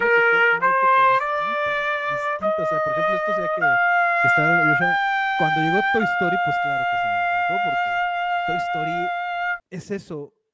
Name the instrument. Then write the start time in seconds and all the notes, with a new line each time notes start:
trumpet
0.00 A#4
0.61 C5
1.19 D5
2.41 D#5
3.61 F5
4.80 G5
5.99 F5